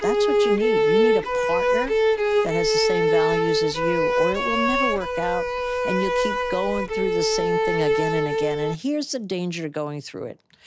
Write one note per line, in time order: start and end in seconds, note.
0.00 0.60 G#4
0.60 1.22 A4
1.24 1.87 B4
1.88 2.17 A4
2.17 2.48 G#4
2.48 3.73 A4
3.74 4.34 B4
4.34 4.97 C#5
5.00 6.88 B4
6.88 8.76 A4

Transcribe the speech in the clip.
That's what you need. You need a partner that has the same values as you, or it will never work out and you'll keep going through the same thing again and again. And here's the danger to going through it